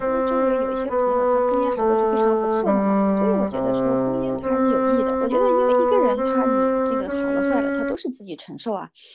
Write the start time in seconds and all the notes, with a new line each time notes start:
0.00 C4
0.89 B3
1.76 A3
2.64 G3
3.51 C3
4.42 C4
5.29 B3
6.16 C4
7.06 C#4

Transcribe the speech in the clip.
因为周围有一些朋友，他婚姻还都是非常不错的嘛，所以我觉得说婚姻它还是有益的。我觉得，因为一个人他你这个好了坏了，他都是自己承受啊。